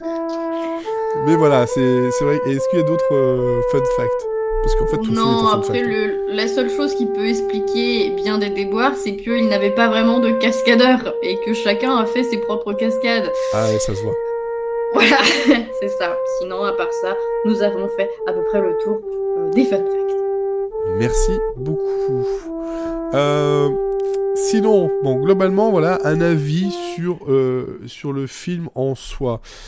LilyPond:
\new Staff \with { instrumentName = "horn" } { \time 4/4 \tempo 4 = 71 e'4 a'4 b'4 c''4 | b'4 a'4 g'2~ | g'2. c''4~ | c''4 ais'2 c''4~ |
c''8 ais'2 c''4 ais'8~ | ais'4. a'4 g'4.~ | g'8 a'4 g'4 e'4 g'8~ | g'2.~ g'8 f'8 | }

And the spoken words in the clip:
Mais voilà, c'est vrai. Et est-ce qu'il y a d'autres euh, fun facts? Parce qu'en fait, tout Non, après, le, la seule chose qui peut expliquer bien des déboires, c'est qu'il n'avait pas vraiment de cascadeur et que chacun a fait ses propres cascades. Ah, ouais, ça se voit. Voilà, c'est ça. Sinon, à part ça, nous avons fait à peu près le tour euh, des fun facts. Merci beaucoup. Euh, sinon, bon, globalement, voilà, un avis sur, euh, sur le film en soi.